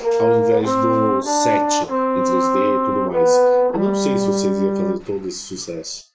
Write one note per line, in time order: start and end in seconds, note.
0.00 0.62 A#3
0.64 1.24 C4
1.24 1.87 D4
1.87 3.11 C4
3.11 3.74 B3
3.75 5.00 G3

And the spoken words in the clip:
ao invés do 7 em 3D e tudo mais. Eu não sei se o 6 ia fazer todo esse sucesso.